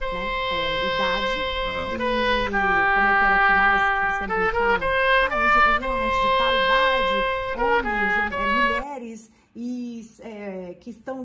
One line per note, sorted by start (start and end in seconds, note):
0.00 1.98 C5
1.98 2.49 B4
2.52 4.28 G4
4.28 4.52 A4
4.52 4.77 A#4
4.80 5.30 C5
5.30 5.80 D5
5.81 7.57 C5
7.57 7.82 A#4
7.83 8.30 G#4
8.30 8.81 C#5